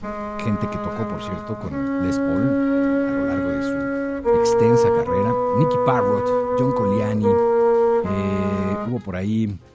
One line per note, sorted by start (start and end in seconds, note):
0.02 1.69 G#3
1.69 4.23 C#4
4.24 5.04 A#3
5.04 7.15 B3
7.22 8.03 A#3
8.03 8.87 G#3